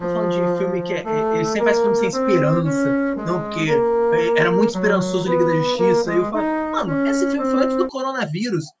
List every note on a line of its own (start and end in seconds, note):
0.00 1.04 F3
1.04 1.56 A3
1.58 2.11 A#3
2.11 2.63 C4
2.63 3.16 C#4
3.16 3.66 G#3
3.66 4.72 A#3
4.73 5.25 F#3
5.25 5.77 B3
5.77 6.04 A#3
6.06 6.32 G#3
6.33 6.85 D#4
6.85 7.37 C#4
7.37 7.89 C4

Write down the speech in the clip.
fica falando de filme que é. é- Ele sempre faz filme sem esperança. Não, porque é, era muito esperançoso o Liga da Justiça. E eu falo, mano, esse filme foi antes do coronavírus.